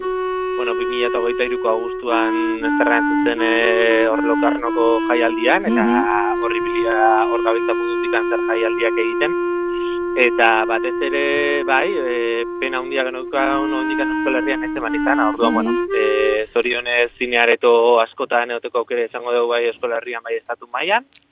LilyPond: \new Staff \with { instrumentName = "clarinet" } { \time 4/4 \tempo 4 = 117 fis'1 | e'4 d'4. e'8 fis'8 e'8 | d'4 e'2 f'4~ | f'1~ |
f'1~ | f'1~ | f'2 dis'2~ | dis'4 d'4 dis'8 f'8 g'4 | }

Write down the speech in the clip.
bueno, 2008ko agustuan esterrean zuzen e, hor lokarnoko jaialdian, eta horri bilia hor gabiltza mundutik zer jaialdiak egiten. Eta batez ere, bai, e, pena handia genaukan ondikan Euskal Herrian ez eman izan, orduan, bueno, e, zorionez zineareto askotan eoteko aukera izango dugu bai Euskal Herrian bai estatu mailan